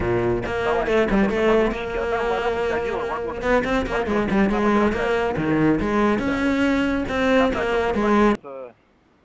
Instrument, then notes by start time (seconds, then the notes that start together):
cello
0.00 A#2
0.45 A#3
0.86 A3
1.10 G3
1.29 A3
1.71 A#3
3.41 B3
3.64 C4
3.86 A#3
4.06 G#3
4.31 G3
4.49 G#3
4.92 A#3
5.36 D#3
5.80 G#3
6.19 C#4
7.09 C4
7.53 A#3
7.94 G#3